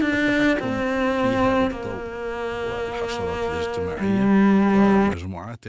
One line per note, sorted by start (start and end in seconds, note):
0.00 0.57 D4
0.59 1.70 C4
1.70 3.97 A#3
3.99 5.12 G3